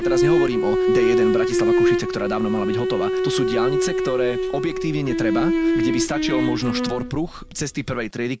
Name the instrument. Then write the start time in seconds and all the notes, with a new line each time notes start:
viola
0.00 F4
0.50 F#4
1.50 F4
2.01 F#4
5.06 E4
6.08 D#4
6.60 B3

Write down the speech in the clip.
teraz nehovorím o D1 Bratislava Košice, ktorá dávno mala byť hotová. Tu sú diálnice, ktoré objektívne netreba, kde by stačil možno štvorpruh cesty prvej triedy